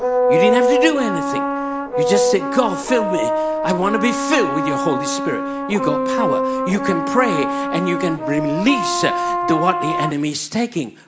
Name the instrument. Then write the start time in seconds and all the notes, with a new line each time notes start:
trombone
0.00 B3
0.94 C#4
1.90 B3
2.37 C#4
2.87 D#4
3.80 C#4
5.76 C4
6.74 C#4
8.19 D#4
8.67 F4